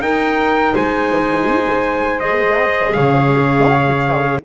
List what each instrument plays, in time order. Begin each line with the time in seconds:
0.00 double bass D#4, clarinet D#4, flute A#4, trumpet G5
0.73 double bass G#3, flute C5, trumpet G#5
2.19 clarinet G#4, trumpet D#5
2.93 double bass C#3, flute C#5, trumpet F5